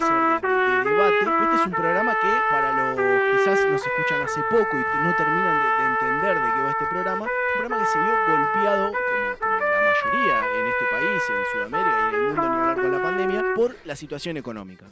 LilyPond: \new Staff \with { instrumentName = "trumpet" } { \time 4/4 \tempo 4 = 141 e'4 fis'4 gis'4 e'4 | a'2. g'4~ | g'4 b'4 a'2~ | a'1~ |
a'4 b'4 a'2~ | a'4 b'4 a'8 d''4 cis''8~ | cis''8 b'2. a'8~ | a'8 gis'8 e'4 fis'2 | }